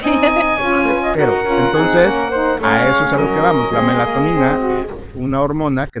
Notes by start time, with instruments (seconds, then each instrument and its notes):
0.00 double bass C4, saxophone D#4, flute D#5, oboe G#5
0.56 double bass C#4, saxophone F4, flute C#5
0.86 flute B4
1.01 flute D#5
1.15 double bass D#4, saxophone F#4, flute A#4, oboe F#5
1.44 double bass C#4, saxophone F4
1.73 double bass C4, saxophone D#4, flute G#4
2.01 double bass A#3, saxophone C#4, flute A#4
2.30 saxophone D#4, flute C5
2.58 double bass A3, saxophone C#4, flute C#5, oboe F5
2.85 double bass G#3
3.17 double bass F#3, flute A#4, oboe D#5
3.72 double bass G#3, saxophone C4, flute G#4
4.01 saxophone A#3
4.32 saxophone C4
4.57 flute F#4